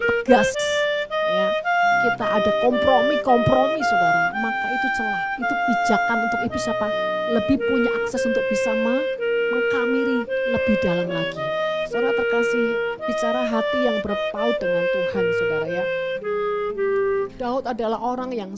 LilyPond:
\new Staff \with { instrumentName = "clarinet" } { \time 4/4 \tempo 4 = 111 ais'8 c''8 d''4 dis''4 f''4 | dis''4 d''4 dis''4 f''4 | g''2 f''2 | dis''2 ais'4 c''4~ |
c''4 ais'2 c''4~ | c''8 cis''8 dis''4 ais'2 | dis''4 d''4 dis''8 d''8 c''4 | ais'4 c''4 gis'4 g'4 | }